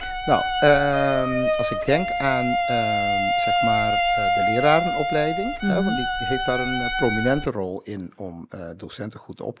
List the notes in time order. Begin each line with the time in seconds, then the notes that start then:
0.00 F#5
0.92 D#5
1.86 F5
5.59 F#5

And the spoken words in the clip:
Nou, um, als ik denk aan um, zeg maar uh, de lerarenopleiding, Mhm. hè, want die heeft daar een uh, prominente rol in om uh, docenten goed op